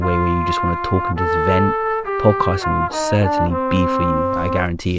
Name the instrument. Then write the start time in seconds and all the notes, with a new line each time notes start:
trombone
0.01 F4
1.16 A4
2.04 G4
2.61 F4
2.92 D#4
3.23 D4
3.50 C4